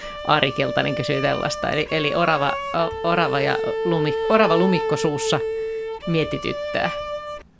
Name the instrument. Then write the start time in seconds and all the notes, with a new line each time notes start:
violin
0.00 D5
1.87 C#5
2.77 A4
6.01 D5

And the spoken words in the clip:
Ari Keltanen kysyy tällaista. Eli, eli orava, orava, ja lumi, orava lumikko suussa mietityttää.